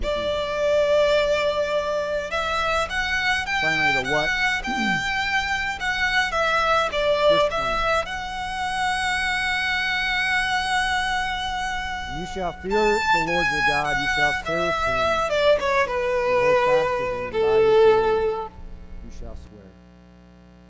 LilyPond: \new Staff \with { instrumentName = "violin" } { \time 4/4 \tempo 4 = 104 d''1 | e''4 fis''4 g''4 fis''4 | g''2 fis''4 e''4 | d''4 e''4 fis''2~ |
fis''1~ | fis''2 a''4 gis''4 | fis''4 e''4. d''8 cis''8 b'8~ | b'2 a'2 | }